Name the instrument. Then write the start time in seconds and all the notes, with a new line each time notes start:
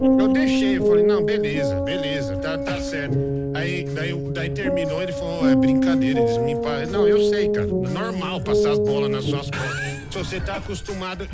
tuba
0.00 C4
0.78 G#3
1.53 C#4
3.09 C#3
4.63 C#4
5.40 C4
6.14 A#3
6.92 G#3
7.68 F#3
8.45 G#3
9.24 C#3